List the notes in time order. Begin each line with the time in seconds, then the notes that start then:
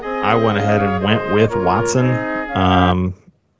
0.00 C4 G#4 D#5 G#5
0.26 F#5
0.40 G5
0.50 C#4 F5
0.77 C#5
0.99 G#3 C5 D#5
1.47 A#3 F4 A#4 C#5
1.95 C4 D#4 G#4 D#5
2.46 C#4 F5
2.69 G4